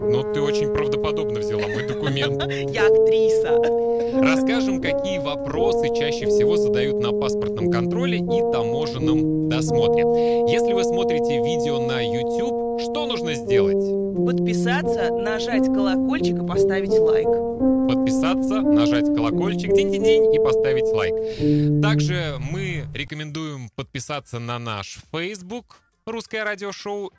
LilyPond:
\new Staff \with { instrumentName = "tuba" } { \time 4/4 \tempo 4 = 87 gis2. cis4 | a4 ais4 c'4 cis'4 | ais4 gis2 f4 | ais4 dis4 ais2~ |
ais2.~ ais8 g8~ | g8 f4 ais4 c'4 f8 | g8 a8 ais8 c'4. d'4 | f8 g8 a2 d4 | }